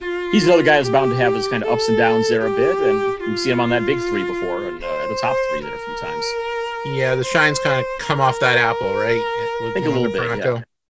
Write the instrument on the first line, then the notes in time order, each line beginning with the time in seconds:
violin
0.00 F4
0.82 G4
1.62 A4
2.40 G4
3.20 F4
4.81 C5
5.61 A#4
7.21 C5
8.00 A#4